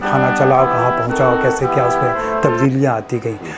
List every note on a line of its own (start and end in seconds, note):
0.00 0.53 G3
0.00 1.05 B3
0.00 0.54 D4
0.00 1.06 G4
0.55 1.06 E3
0.55 1.08 E4
1.05 1.60 D#3
1.05 1.58 C4
1.05 1.62 F#4
1.05 1.60 A4
1.59 2.14 E3
1.59 2.12 B3
1.59 2.42 E4
1.59 2.13 G4
2.13 2.66 A3
2.13 2.43 A3
2.13 2.66 C5
2.42 2.66 F4
2.42 2.66 A4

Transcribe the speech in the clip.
खाना चलाओ कहाँ पहुँचाओ कैसे क्या उस पर तब्दीलियाँ आती गई।